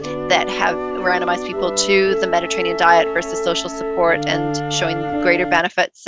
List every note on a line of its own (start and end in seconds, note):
0.00 1.51 B3
0.00 2.04 D4
0.00 1.54 F#4
0.00 1.51 D5
1.51 2.02 G3
1.51 2.05 B4
1.51 4.05 E5
2.05 4.08 A3
2.05 4.08 C#4
2.05 5.60 A4
4.08 5.09 D3
4.08 5.60 D4
4.08 5.60 F5
5.12 5.60 D4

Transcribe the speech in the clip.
that have randomized people to the Mediterranean diet versus social support and showing greater benefits